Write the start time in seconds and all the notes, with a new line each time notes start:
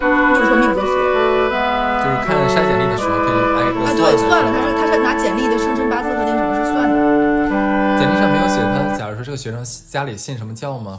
0.00 B3 D4 F#4 B4
0.36 E4 C#5
0.76 F#4 B4 D5
1.13 A3
1.49 G#3 B3 E5
2.25 F#3 F#4 A4
2.96 G#3 E4 B4 D5
3.73 A3 A4 C#5
6.00 D4 F#5
6.72 D3
7.49 G3 B4 G5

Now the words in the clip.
就是说命格合，就是看筛简历的时候特意来一个哎，对，算了，他是他是拿简历的生辰八字和那个什么是算的，简历上没有写他，假如说这个学生家里信什么教吗？